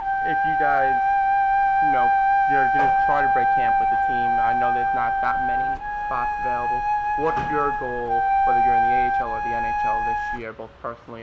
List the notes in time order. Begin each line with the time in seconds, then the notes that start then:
0.00 G5
5.78 G#5
8.08 G5
9.22 G#5